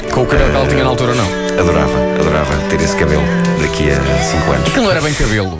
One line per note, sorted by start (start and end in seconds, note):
0.00 1.20 D3
0.00 1.20 A3
0.00 1.22 F#4
0.00 3.60 D5
1.20 2.41 F#3
1.20 2.40 D4
1.20 2.41 A4
2.41 3.00 G3
2.41 4.80 G4
2.41 4.21 B4
3.02 3.60 F3
3.60 4.80 E3
3.60 4.80 E5
4.24 4.80 C#5